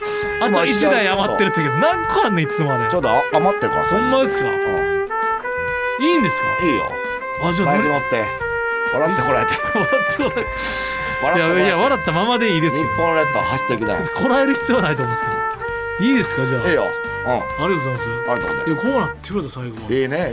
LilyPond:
\new Staff \with { instrumentName = "trumpet" } { \time 4/4 \tempo 4 = 100 gis'2 a'2 | gis'8 a'8 b'8 gis'8 a'4 g'4~ | g'8 a'8 b'4 c''4. b'8 | c''2 ais'4 a'4 |
d''4 c''2.~ | c''8 b'8 c''2 ais'4~ | ais'4 a'4 ais'2~ | ais'4 c''4 ais'2 | }